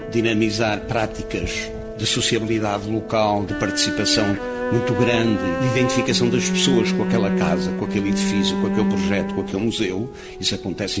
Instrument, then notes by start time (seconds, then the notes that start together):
cello
0.00 A3
3.48 D4
4.37 B3
5.23 C4
6.08 F#3
7.83 G3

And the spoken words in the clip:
dinamizar práticas de sociabilidade local, de participação muito grande, de identificação das pessoas com aquela casa, com aquele edifício, com aquele projeto, com aquele museu. Isso acontece